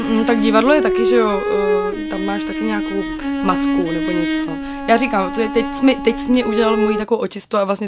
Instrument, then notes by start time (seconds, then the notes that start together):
viola
0.00 C#4
0.65 F#4
1.28 G#4
1.92 D#4
3.21 C#4
3.85 D#4
4.46 C#4
6.39 G#4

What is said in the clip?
Mm, tak divadlo je taky, že jo, uh, tam máš taky nějakou masku nebo něco. Já říkám, to je, teď, jsi, teď jsi mě udělal můj takovou očistu a vlastně